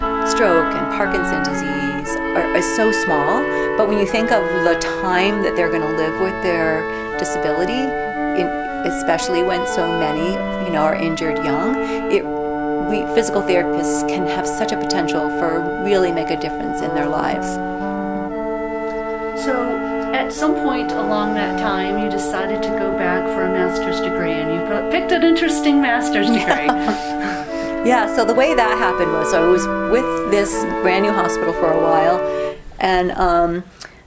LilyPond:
<<
  \new Staff \with { instrumentName = "flute" } { \time 4/4 \tempo 4 = 59 a'2. b'4~ | b'4 cis''2 fis''4~ | fis''2 e''2 | fis''1~ |
fis''2 e''2 | fis''2 e''2~ | e''4 fis''2 e''4 | d''2 cis''4 d''4 | }
  \new Staff \with { instrumentName = "oboe" } { \time 4/4 e'4 fis'8 gis'8 a'2 | gis'4 a'2.~ | a'4 b'2 a'4~ | a'1~ |
a'1~ | a'1~ | a'1 | b'2 a'2 | }
  \new Staff \with { instrumentName = "clarinet" } { \time 4/4 cis'2 e'4 fis'4 | e'2. d'4~ | d'2. cis'4 | d'1~ |
d'2. cis'4 | d'2 cis'2~ | cis'4 d'2 e'4 | fis'4 e'2 fis'4 | }
  \new Staff \with { instrumentName = "bassoon" } { \time 4/4 a8 gis8 fis4 cis4 d4 | e4 a4 a,4 d4 | d'8 cis'8 b8 a8 g4 a4 | d1~ |
d8 e8 fis8 g8 a2 | d8 e8 fis8 d8 a2~ | a4 d'2 cis'4 | b8 a8 g8 e8 a4 d4 | }
>>